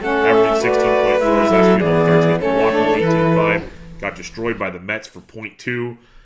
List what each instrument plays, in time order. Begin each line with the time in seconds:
0.00 cello A3, saxophone C#4, violin A4, clarinet F#5
0.32 clarinet E5
0.58 saxophone F#4, violin B4, clarinet D5
1.19 cello G#3, saxophone E4, clarinet E5
1.50 cello F#3, violin A4
1.79 cello E3, saxophone B3, violin G#4, clarinet D5
2.40 cello A3, saxophone C#4, violin A4, clarinet C#5
2.70 saxophone D4
2.98 cello E3, saxophone E4, clarinet B4